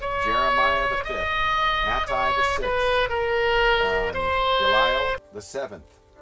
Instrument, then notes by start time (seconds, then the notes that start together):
oboe
0.00 C#5
1.03 D#5
2.07 C#5
2.61 B4
3.09 A#4
4.14 C5